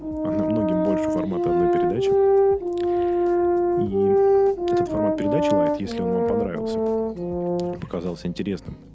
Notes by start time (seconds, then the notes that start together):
0.00 D#4
1.30 F4
1.94 G4
2.60 F4
3.90 G4
4.56 F4
4.87 D#4
5.16 D4
5.85 A#3
6.50 A3
7.14 F3